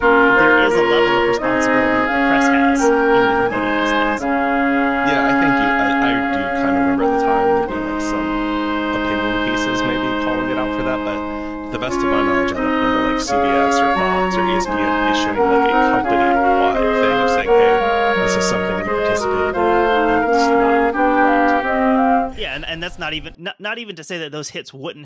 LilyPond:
<<
  \new Staff \with { instrumentName = "flute" } { \time 4/4 \tempo 4 = 86 ais'8 c''8 cis''4 dis''4 f''4 | g''4 gis''4 f''2~ | f''2 g''4 gis''4~ | gis''1~ |
gis''2. f''4 | ais''4 gis''4 fis''4 f''4 | dis''8 f''8 fis''8 f''8 dis''2 | f''2 g''8 f''8 dis''8 f''8 | }
  \new Staff \with { instrumentName = "oboe" } { \time 4/4 f'4 ais'4 gis'2 | ais'4 c''4 gis'2~ | gis'2 ais'4 c''4~ | c''1~ |
c''4 cis''4 dis''4 cis''4~ | cis''4 c''4 ais'4 gis'8 ais'8 | c''4 cis''2 c''8 ais'8 | c''4 ais'8 gis'8 g'2 | }
  \new Staff \with { instrumentName = "clarinet" } { \time 4/4 cis'8 dis'8 f'4 dis'4 cis'4~ | cis'4 dis'4 cis'2~ | cis'2. dis'4~ | dis'1~ |
dis'4 f'4 dis'4 gis'4 | fis'8 f'8 dis'4 cis'8 dis'8 f'8 fis'8 | gis'4 ais'2 gis'8 fis'8 | f'8 dis'8 cis'4 d'4 c'4 | }
  \new Staff \with { instrumentName = "bassoon" } { \time 4/4 ais2 c'4 cis'4 | ais4 gis4 cis2~ | cis4 cis'4 ais4 gis4~ | gis1~ |
gis4 cis'4 c'4 cis'4 | fis4 gis4 ais8 c'8 cis'4 | c'4 ais8 gis8 fis4 gis4 | a4 ais4 b4 c'4 | }
>>